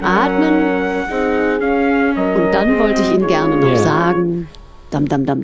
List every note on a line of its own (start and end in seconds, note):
0.00 1.07 F#3
0.00 1.08 C#4
0.00 1.07 A#4
0.00 1.60 F#5
1.07 1.60 C4
1.07 1.59 D#4
1.07 2.15 G#4
1.59 2.66 C#4
1.59 2.14 C#4
1.59 2.14 F5
2.15 2.66 F#3
2.15 2.66 A#4
2.15 3.20 D#5
2.66 3.19 G#3
2.66 3.18 C4
2.66 2.93 G#4
2.93 3.20 F#4
3.18 4.26 C#3
3.18 4.25 G#3
3.18 4.29 F4
3.18 4.28 C#5